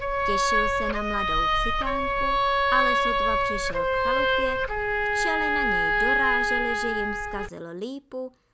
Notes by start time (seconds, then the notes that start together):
0.00 C#5
0.93 D#5
1.85 C#5
3.73 C5
4.68 G#4